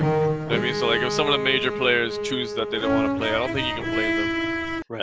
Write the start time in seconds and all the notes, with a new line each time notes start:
0.00 D#3
0.53 G#3
2.80 C#4
3.21 D#4
3.45 E4
3.55 D#4
3.81 E4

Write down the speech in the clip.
You know what I mean? So like if some of the major players choose that they don't want to play, I don't think you can blame them. Right.